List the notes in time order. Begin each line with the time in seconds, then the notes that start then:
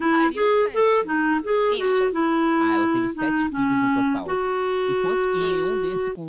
0.00 E4
0.34 G#4
0.73 A4
1.05 D#4
1.43 G#4
1.77 F#4
2.11 E4
3.14 D#4
3.50 C#4
4.25 F#4